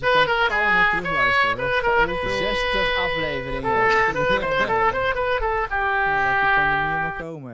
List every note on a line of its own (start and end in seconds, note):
0.02 0.26 B4
0.26 0.49 A#4
0.49 1.01 G#4
1.04 1.55 C#5
1.58 1.82 B4
1.82 2.07 A#4
2.07 3.62 B4
3.63 4.14 A4
4.14 4.40 B4
4.41 4.67 C5
4.67 4.93 A4
4.93 5.14 C5
5.14 5.40 B4
5.41 5.66 A4
5.70 7.23 G4